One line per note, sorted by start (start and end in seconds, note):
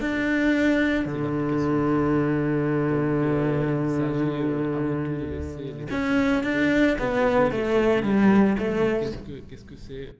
0.00 1.05 D4
1.05 5.87 D3
5.90 6.43 C#4
6.43 6.96 D4
6.98 7.51 B3
7.51 8.03 A3
8.03 8.56 G3
8.58 9.11 A3